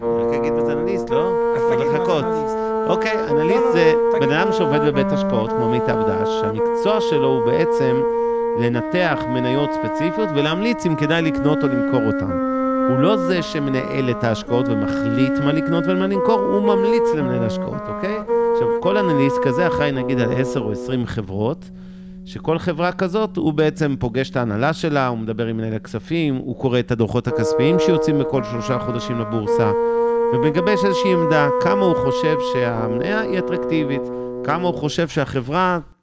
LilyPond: \new Staff \with { instrumentName = "bassoon" } { \time 4/4 \tempo 4 = 55 ais,4 ais4 a4 ais4 | a8 g8 a4 ais2 | dis'2~ dis'16 cis'4 c'8.~ | c'16 gis4 cis'4. b8 ais8 fis16~ |
fis16 gis8 ais8 b4 b,4 fis8.~ | fis1~ | fis4 dis4 gis4 ais4 | b2 b,2 | }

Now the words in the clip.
אני רק אגיד מה זה אנליסט, לא? אז תגיד מה זה. אנליסט. אוקיי, אנליסט לא, לא, זה. בן אדם שעובד בבית השקעות, כמו מיטב דש, שהמקצוע שלו הוא בעצם לנתח מניות ספציפיות ולהמליץ אם כדאי לקנות או למכור אותן. הוא לא זה שמנהל את ההשקעות ומחליט מה לקנות ומה למכור, הוא ממליץ למנהל ההשקעות, אוקיי? עכשיו, כל אנליסט כזה אחראי נגיד על 10 או 20 חברות, שכל חברה כזאת, הוא בעצם פוגש את ההנהלה שלה, הוא מדבר עם מנהל הכספים, הוא קורא את הדוחות הכספיים שיוצאים בכל שלושה חודשים לבורסה, ומגבש איזושהי עמדה, כמה הוא חושב שהמניה היא אטרקטיבית, כמה הוא חושב שהחברה